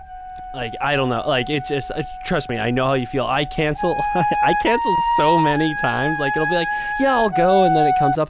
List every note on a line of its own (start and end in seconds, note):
0.00 3.75 F#5
3.75 4.63 G#5
4.64 5.52 A#5
5.52 7.29 G#5
7.30 8.15 F#5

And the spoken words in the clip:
like i don't know. Like it's just it's, trust me i know how you feel. I cancel i cancel so many times. Like it'll be like yeah i'll go and then it comes up.